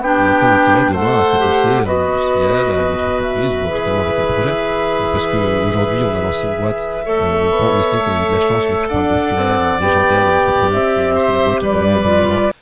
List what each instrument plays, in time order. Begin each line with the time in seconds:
0.00 bassoon B3, clarinet D4, oboe G4, flute G5
0.91 bassoon A3, clarinet A4, oboe C5, flute F#5
1.39 clarinet G4
1.84 bassoon B3, clarinet F#4, oboe B4, flute D#5
2.74 bassoon B2
3.22 flute E5
3.66 bassoon E3, clarinet G#4
7.05 bassoon A3, clarinet A4, oboe C#5
7.50 bassoon B3
7.98 bassoon A3
8.88 bassoon D4, oboe D5, flute F#5
9.36 bassoon C4
9.80 bassoon B3, clarinet G4, flute G5
10.71 bassoon C4, flute E5
11.14 oboe C5
11.61 bassoon G3, oboe B4, flute D5
12.06 clarinet F4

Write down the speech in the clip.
on n'a aucun intérêt demain à s'adosser à un industriel, à une autre entreprise ou à totalement arrêter le projet. Euh, parce que aujourd'hui, on a lancé une boîte, euh, on, on, estime qu'on a eu de la chance. Il y en a qui parlent de flair euh, légendaire de l'entrepreneur qui a lancé la boîte au bon moment, au bon endroit.